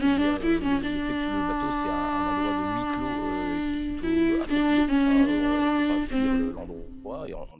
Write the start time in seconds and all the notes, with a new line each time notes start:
0.00 C#4
0.17 D4
0.43 E4
0.61 C#4
0.82 D4
4.03 E4
4.49 D4
4.88 C#4
5.26 D4
6.11 C4